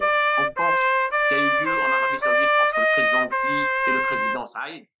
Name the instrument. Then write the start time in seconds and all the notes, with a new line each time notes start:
trumpet
0.00 D5
0.56 C5
1.11 D5
1.65 C5
2.21 D5
2.72 D#5
3.31 C5